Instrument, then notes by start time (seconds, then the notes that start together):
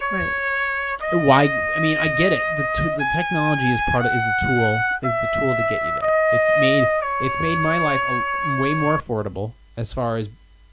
trumpet
0.00 C#5
1.00 D#5
2.98 G#5
4.00 F#5
5.02 E5
6.01 D#5
7.01 C#5